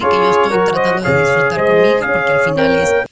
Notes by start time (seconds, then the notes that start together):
0.00 C#4 F4 G#4 C#5
0.50 F#3 F#4 A#4
0.73 C5 D#5
1.02 C#3 G#4 C#5 F5
1.54 G#3 C5 D#5
2.01 C#4 C#5 F5
2.54 C4 A#4 G5
2.81 A#3